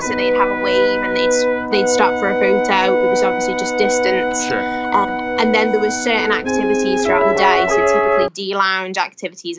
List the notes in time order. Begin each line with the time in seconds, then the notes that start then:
0.00 B3 D#4 B4
1.70 F#5
6.15 A4
6.43 C4 G#4 G#5
7.04 C#4 E4 E5
7.37 F#4
7.68 G#4 C#5